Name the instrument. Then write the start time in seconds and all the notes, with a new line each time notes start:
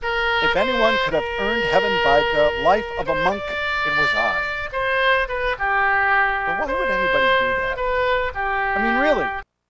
oboe
0.02 A#4
0.56 C5
1.11 A#4
3.06 C5
3.30 D5
4.72 C5
5.28 B4
5.58 G4
6.67 C5
7.76 B4
8.34 G4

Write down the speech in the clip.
If anyone could have earned heaven by the life of a monk, it was I. But why would anybody do that? I mean, really,